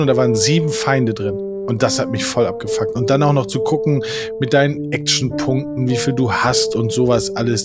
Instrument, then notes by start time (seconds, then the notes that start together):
tuba
0.03 A3
1.17 G3
1.79 C4
2.34 A#3
2.65 A3
2.97 G3
3.53 A3
4.70 D3
5.30 D4
5.87 A#3
6.49 A3
7.08 G3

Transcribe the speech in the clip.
und da waren sieben Feinde drin. Und das hat mich voll abgefuckt. Und dann auch noch zu gucken mit deinen Actionpunkten, wie viel du hast und sowas alles,